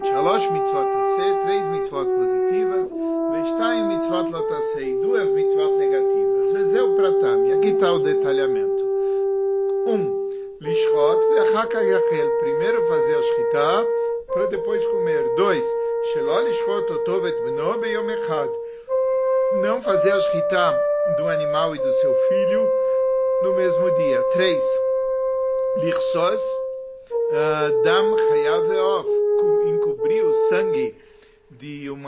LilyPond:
\new Staff \with { instrumentName = "horn" } { \time 4/4 \tempo 4 = 62 g'2 fis'4 e'4~ | e'8 a'8 g'2.~ | g'2. a'4 | ais'2~ ais'8. c''16 ais'4~ |
ais'2.~ ais'8 c''8~ | c''8 d''2 c''4.~ | c''1 | ais'8 a'4. gis'4 a'4 | }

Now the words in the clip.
Shalosh mitzvot tase, três mitzvot positivas, Veshtaim mitzvot e duas mitzvot negativas. Vezeu pratam, aqui está o detalhamento. Um, Lishchot, ve'achaka yachel, primeiro fazer a Shritá, para depois comer. Dois, Shelol Lishchot otovet bno beyom echad, não fazer a Shritá do animal e do seu filho, no mesmo dia. Três, lichsos uh, dam chayav encobrir o sangue de um